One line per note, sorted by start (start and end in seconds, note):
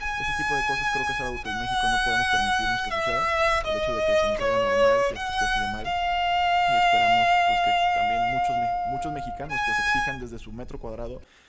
0.00 1.44 G#5
1.44 2.90 F#5
2.90 3.63 E5
3.64 4.37 D#5
4.39 5.12 C#5
5.15 5.84 F#5
5.84 9.48 F5
9.48 10.21 G#5